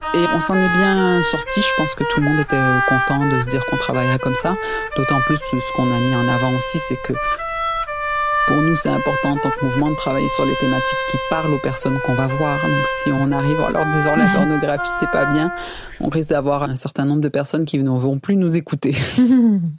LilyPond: \new Staff \with { instrumentName = "oboe" } { \time 4/4 \tempo 4 = 122 dis'4 gis'4 ais'4 c''4 | ais'8 gis'8 g'4. a'8 b'4 | c''8 b'8 a'4 d''4 c''4~ | c''2~ c''8 d''8 e''4 |
d''2 c''4 a'8 b'8 | c''1 | b'4 c''2 b'4 | g'2 f'2 | }